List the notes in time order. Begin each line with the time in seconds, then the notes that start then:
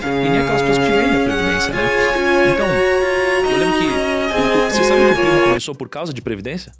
0.00 C#3 C#4 G#4 F5
0.89 C#4
1.28 F#5
1.72 F4 G#4 C#5 G#5
2.14 C#4 F4
2.60 F#4 A#5
3.01 F4
3.43 D#4 D#5
3.89 C#4
4.28 C4 G#4 G#5
4.71 G#3 F#4 C5
5.14 A#3 F4 C#5